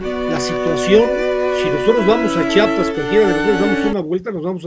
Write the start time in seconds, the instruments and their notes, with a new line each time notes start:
0.00 viola B3, cello B3, violin F#4 D5
0.98 viola F#4, violin B4
1.96 cello C#4, viola E4, violin E5
2.47 violin A4
2.93 cello D4, viola D4, violin F#5
3.46 viola C#4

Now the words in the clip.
La situación, si nosotros vamos a Chiapas, cualquiera de nosotros damos una vuelta, nos vamos